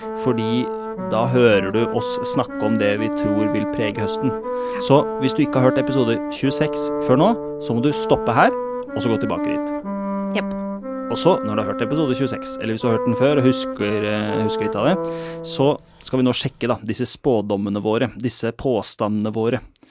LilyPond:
\new Staff \with { instrumentName = "bassoon" } { \time 4/4 \tempo 4 = 122 a2 fis4 g8 a8 | b4 cis'4 d'2 | a4 b4 a4 d'4~ | d'4 d2. |
a4 b4 cis'4 d'4 | g2 c'2~ | c'2 b4 c'4 | gis4 a4 e2 | }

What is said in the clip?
Fordi da hører du oss snakke om det vi tror vil prege høsten. Så hvis du ikke har hørt episode 26 før nå, så må du stoppe her, og så gå tilbake dit. Jepp. Og så, når du har hørt episode 26, eller hvis du har hørt den før og husker, eh, husker litt av det, så skal vi nå sjekke da, disse spådommene våre, disse påstandene våre.